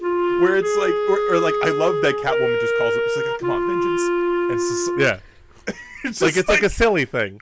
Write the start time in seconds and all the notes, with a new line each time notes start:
0.00 F4
0.59 G#4
2.27 A#4
3.40 F4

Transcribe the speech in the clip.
Where it's like, or, or like, I love that Catwoman just calls him. She's like, oh, come on, vengeance. And Yeah. it's Like it's like, a silly thing.